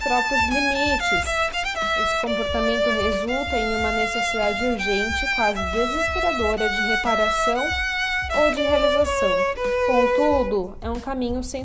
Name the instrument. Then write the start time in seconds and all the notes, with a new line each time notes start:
violin
0.00 A5
0.50 G#5
0.74 A5
0.99 F5
1.25 E5
1.53 F5
1.64 G5
1.75 E5
2.26 D5
3.28 F5
4.78 G5
5.55 E5
6.57 F#5
7.05 E5
7.55 F#5
8.29 E5
8.56 D5
9.05 C#5
9.55 B4